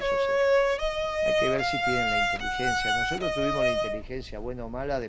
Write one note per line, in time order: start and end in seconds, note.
0.00 0.79 C#5
0.79 1.58 D#5
1.58 2.38 F5
2.40 3.20 F#5
3.20 4.00 D#5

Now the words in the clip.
eso sea. Hay que ver si tienen la inteligencia. Nosotros tuvimos la inteligencia, buena o mala, de